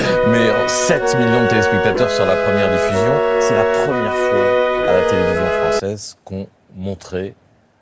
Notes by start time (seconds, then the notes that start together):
0.00 B3 F#4 B4 D#5
0.98 A#3 C#5 F#5
1.95 G#3 G#4 B4 E5
2.89 A#3 F#4 C#5
3.87 B3 B4 D#5
4.85 A#3 G#4
5.34 G#3 E5